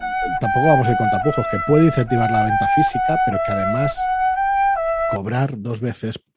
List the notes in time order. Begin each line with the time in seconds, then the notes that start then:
0.00 F#5
0.42 G5
0.82 F#5
1.22 E5
2.07 F#5
2.48 G5
2.91 F#5
3.31 E5
3.94 F#5
4.35 G5
4.76 E5